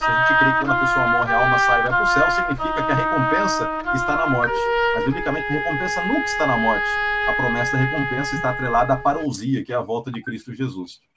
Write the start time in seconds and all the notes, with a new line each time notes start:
0.00 D#4
0.66 F4
1.26 G4
1.90 F4
2.58 D#4
3.84 F4
4.46 A#4
5.11 G#4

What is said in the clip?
Se a gente crê que quando a pessoa morre, a alma sai e vai para o céu, significa que a recompensa está na morte. Mas, biblicamente, a recompensa nunca está na morte. A promessa da recompensa está atrelada à parousia, que é a volta de Cristo Jesus.